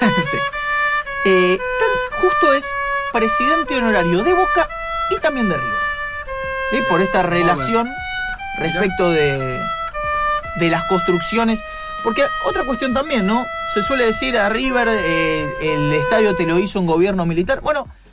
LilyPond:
\new Staff \with { instrumentName = "oboe" } { \time 4/4 \tempo 4 = 115 b'8 cis''8 d''4 cis''4 b'4 | d''4 cis''4 d''4 b'4 | d''4 e''4 d''2 | c''2 d''8 e''8 fis''4 |
g''4 fis''4 e''4 d''4 | e''2 dis''2~ | dis''4 e''2. | c''2 b'2 | }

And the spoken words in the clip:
sí. Eh, tan justo es presidente honorario de Boca y también de River. ¿Sí? Por esta relación respecto de, de las construcciones. Porque otra cuestión también, ¿no? Se suele decir a River, eh, el estadio te lo hizo un gobierno militar. Bueno,